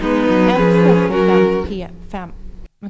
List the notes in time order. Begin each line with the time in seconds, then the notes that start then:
0.00 G#3 B3 D#4 B4
0.29 F#3
0.53 F3 C#4 G#4
1.08 F#3 F#4 A#4